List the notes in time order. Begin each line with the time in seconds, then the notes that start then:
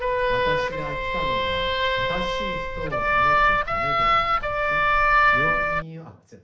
0.00 B4
0.71 C5
2.91 D5
3.66 E5
4.42 D5